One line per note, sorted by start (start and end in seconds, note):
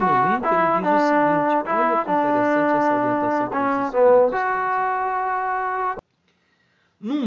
0.00 0.40 F#4
0.43 0.82 E4
0.82 1.65 D4
1.65 2.06 E4
2.06 3.51 D4
3.52 3.92 C#4
3.92 4.32 B3
4.32 5.97 F#4